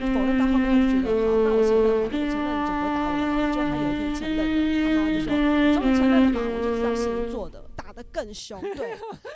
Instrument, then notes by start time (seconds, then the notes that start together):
viola
0.00 C4
1.05 A3
2.11 D4
4.21 D#4
5.28 D4
5.81 C4
6.33 A#3